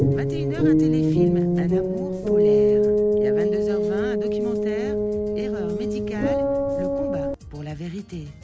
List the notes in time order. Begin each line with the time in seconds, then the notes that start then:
0.00 C#3
0.58 D#3
1.14 F3
1.69 F#3
2.23 G#3
6.21 C#4